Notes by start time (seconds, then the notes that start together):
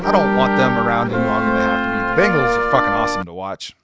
0.00 G3 D4 G4 A#4
1.10 A3 C4 F4 C5
2.15 A#3 D5
2.70 D4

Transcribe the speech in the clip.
I don't want them around any longer than they have to be. The Bengals are fucking awesome to watch.